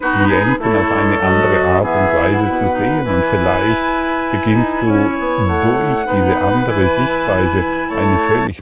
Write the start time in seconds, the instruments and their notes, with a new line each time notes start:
0.00 bassoon B3, clarinet D#4, oboe F#4, flute B4
0.28 oboe G#4
0.58 bassoon A3, clarinet E4, oboe A4, flute C#5
0.90 bassoon G#3
1.20 bassoon F#3, clarinet F#4, flute D#5
1.81 bassoon E3, clarinet B3, oboe G#4, flute E5
2.14 clarinet E4
2.30 flute F#5
2.45 bassoon B2, oboe B4
2.71 clarinet D#4
3.03 bassoon E3, clarinet E4, flute G#5
3.65 bassoon E4
4.53 bassoon D#4
4.85 bassoon C#4, oboe C#5
5.19 bassoon B3
5.47 bassoon A3, flute F#5
6.04 bassoon B3, clarinet D#4, oboe B4
6.67 bassoon E3, clarinet E4, flute G#5
7.89 bassoon A3, oboe C#5, flute A5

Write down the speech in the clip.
Klienten auf eine andere Art und Weise zu sehen und vielleicht beginnst du durch diese andere Sichtweise eine völlig